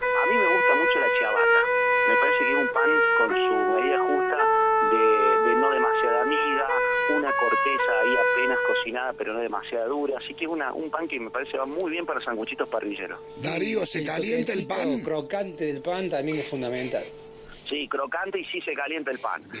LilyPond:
\new Staff \with { instrumentName = "trumpet" } { \time 4/4 \tempo 4 = 110 b'2~ b'8 ais'8 b'4~ | b'4 ais'4 fis'2 | a'1~ | a'16 b'4 cis''4 b'4.~ b'16~ |
b'16 a'2.~ a'8.~ | a'1~ | a'1~ | a'1 | }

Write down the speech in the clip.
A mí me gusta mucho la ciabatta. Me parece que es un pan con su medida justa de, de no demasiada amiga, una corteza ahí apenas cocinada pero no demasiado dura. Así que es una, un pan que me parece va muy bien para sanguchitos parrilleros. Darío, ¿se El calienta el pan? crocante del pan también es fundamental. Sí, crocante y sí se calienta el pan.